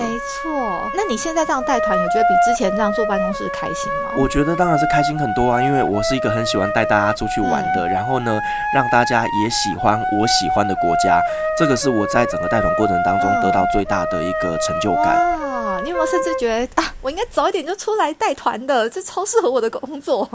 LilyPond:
\new Staff \with { instrumentName = "flute" } { \time 4/4 \tempo 4 = 117 cis''2. dis''4 | f''4 dis''4. cis''4.~ | cis''4 f''4 fis''4. e''8 | dis''2 fis''2 |
gis''2 ais''8 gis''8 fis''4~ | fis''4 f''4 dis''4 cis''4 | dis''4 f''2 dis''4~ | dis''4 f''4 cis''4 c''4 | }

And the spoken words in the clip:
没错。那你现在这样带团，有觉得比之前这样坐办公室开心吗？我觉得当然是开心很多啊，因为我是一个很喜欢带大家出去玩的，然后呢，让大家也喜欢我喜欢的国家，这个是我在整个带团过程当中得到最大的一个成就感。啊，你有没有甚至觉得啊，我应该早一点就出来带团的，这超适合我的工作？